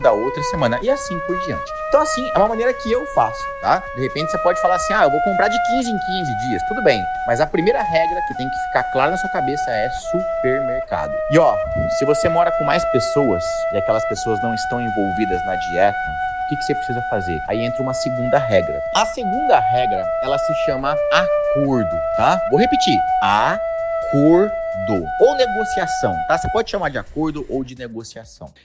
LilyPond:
\new Staff \with { instrumentName = "flute" } { \time 4/4 \tempo 4 = 72 b'4 cis''4 dis''4 cis''4~ | cis''4 dis''4 f''4 fis''4~ | fis''4 gis''4 fis''2 | e''4 dis''4 e''2~ |
e''4 fis''2.~ | fis''4 e''2 fis''4 | e''4 d''4 e''4 fis''4 | e''2 fis''2 | }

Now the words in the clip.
da outra semana e assim por diante. Então, assim, é uma maneira que eu faço, tá? De repente você pode falar assim: ah, eu vou comprar de 15 em 15 dias. Tudo bem. Mas a primeira regra que tem que ficar clara na sua cabeça é supermercado. E ó, se você mora com mais pessoas e aquelas pessoas não estão envolvidas na dieta, que, que você precisa fazer? Aí entra uma segunda regra. A segunda regra, ela se chama acordo, tá? Vou repetir. Acordo ou negociação, tá? Você pode chamar de acordo ou de negociação.